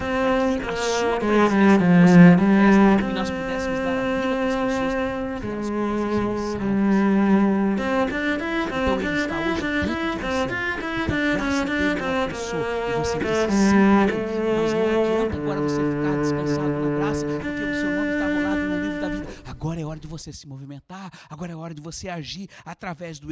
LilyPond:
\new Staff \with { instrumentName = "cello" } { \time 4/4 \tempo 4 = 100 c'4 ais4 gis8 g8 f4 | g4 c'2.~ | c'4 gis2 g4~ | g4 c'8 d'8 e'8 c'8 d'8 e'8 |
d'8 e'8 c'8 f'8 e'8 d'8 cis'8 d'8 | c'8 ais4. a8 g4 a8~ | a4. d2~ d8~ | d4 d'2. | }